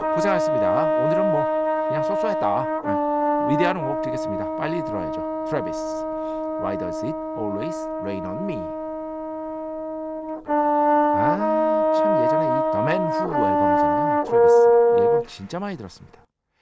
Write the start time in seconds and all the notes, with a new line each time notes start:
0.00 D#4
2.82 D4
3.76 D#4
10.47 D4
11.38 D#4
13.31 D4
14.29 A#3